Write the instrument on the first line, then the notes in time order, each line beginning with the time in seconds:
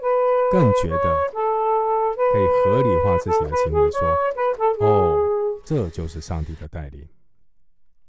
saxophone
0.00 B4
0.87 C#5
1.32 A4
2.16 B4
3.25 A4
3.50 B4
3.69 G#4
3.90 C#5
4.35 B4
4.57 A4
4.76 G#4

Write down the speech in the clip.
更觉得可以合理化自己的行为，说：“哦，这就是上帝的带领。”